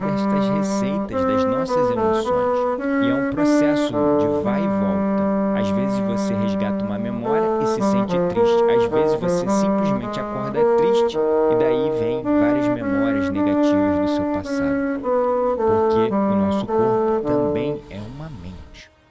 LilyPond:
\new Staff \with { instrumentName = "bassoon" } { \time 4/4 \tempo 4 = 108 g2 c'4 b8 a8 | b4 cis'4 d'4 d4 | g1~ | g4 a4 g8 f8 ais4 |
dis8 f8 g4 gis4 ais4 | dis2 d'4 cis'4 | d'2 cis'4 b4 | a4 g4 a4 d4 | }